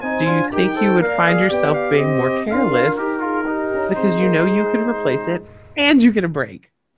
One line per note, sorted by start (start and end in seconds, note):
0.00 0.26 C4
0.00 0.25 D#4
0.00 0.49 C5
0.00 0.50 G#5
0.25 0.51 D4
0.25 0.50 F4
0.51 0.98 D#4
0.51 0.75 G4
0.51 0.74 A#4
0.51 1.01 G5
0.74 1.00 A4
0.74 0.99 C5
0.98 1.47 A#3
0.98 1.24 A#4
0.98 1.96 D5
0.98 1.50 F5
1.27 1.47 G#4
1.47 1.99 B3
1.47 2.46 G4
1.47 1.73 G5
1.73 1.97 F5
1.96 2.48 C4
1.96 2.45 C5
1.96 2.47 D#5
2.45 2.96 D4
2.45 2.98 F4
2.45 3.19 A#4
2.45 2.96 F5
2.96 3.70 D#4
2.96 3.19 G4
2.96 3.94 A#4
3.19 3.44 F4
3.19 3.45 G#4
3.46 5.43 D#4
3.46 3.94 G4
3.73 3.96 C#4
3.94 4.19 C4
3.94 5.42 G#4
3.94 5.41 C5
4.19 4.43 A#3
4.43 5.41 G#3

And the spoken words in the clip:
do you think you would find yourself being more careless because you know you could replace it and you get a break?